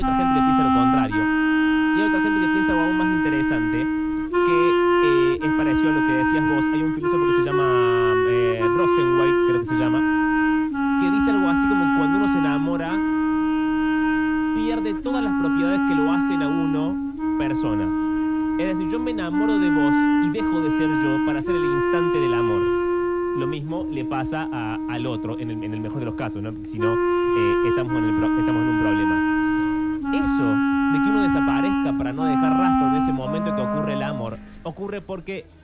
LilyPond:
\new Staff \with { instrumentName = "clarinet" } { \time 4/4 \tempo 4 = 56 c'4 dis'2. | f'4 dis'4. f'8 fis'4 | f'4 dis'4 cis'2 | dis'2 cis'2 |
dis'2 d'4 dis'4 | f'2 dis'2~ | dis'4 f'4 dis'2 | cis'2 c'4 gis4 | }